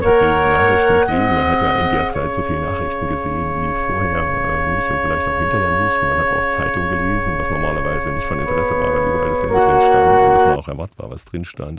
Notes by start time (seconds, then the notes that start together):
0.00 A#3 A#4 C#5 F#5
1.07 C4 G#4 D#5
2.13 C#4 C#5 F5
8.44 B3
9.48 A#3 F#4 F#5